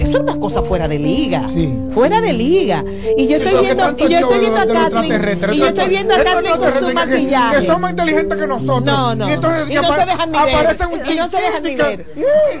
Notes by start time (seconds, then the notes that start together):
0.00 D4
0.50 A#3
1.02 C4
2.02 F3
2.52 G3
3.03 A3
3.50 B3
4.02 C4
4.28 B3
4.57 A3
4.75 G3
5.06 F3
5.55 G3
6.03 A3
6.54 B3
7.07 C4
7.56 F3
8.09 G3
8.58 C3